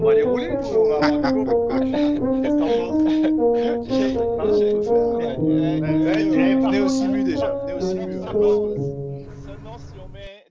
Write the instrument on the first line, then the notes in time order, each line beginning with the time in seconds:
tuba
0.00 A3
0.23 B3
0.49 C#4
0.71 A3
0.98 D4
1.22 C4
1.47 A#3
1.71 C4
1.93 D4
2.21 C4
2.44 D4
2.66 A#3
2.89 D#4
3.38 A#3
3.89 C4
4.15 A#3
4.40 G#3
4.86 A#3
5.38 D#3
5.85 D#4
6.33 C4
7.34 C#4
7.79 F#3
8.32 G#3
8.76 C#3